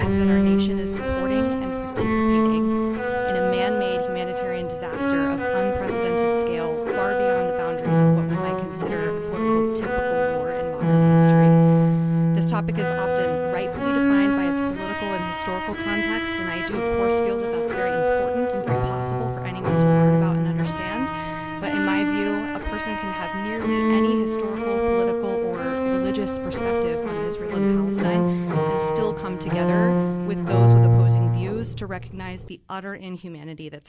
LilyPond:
\new Staff \with { instrumentName = "double bass" } { \time 4/4 \tempo 4 = 61 g4 c'4 a4 b4~ | b4 cis'8 b8 ais4 b4 | e8 fis8 gis8 a8 b4 e4~ | e4 b4 cis'4 dis'4 |
e'4 ais4 b4 b,4 | e4 dis'4 d'4 dis'4 | a4 ais4 c'4 ais8 gis8 | g8 f8 dis4 f4 ais,4 | }